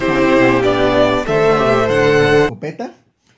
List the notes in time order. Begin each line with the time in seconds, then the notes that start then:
0.00 C4 E4 G4 C5
0.62 B3 D4 D5
1.25 A3 A4 C5 E5
1.57 G4
1.85 D3 A4 F#5